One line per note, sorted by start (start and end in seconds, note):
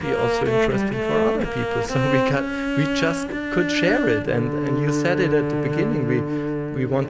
0.01 0.46 A#3
0.46 0.70 A3
0.72 0.92 G3
0.92 1.39 A3
1.43 1.89 A#3
1.89 2.34 C4
2.34 3.29 C#4
3.31 4.25 D4
4.25 7.08 D3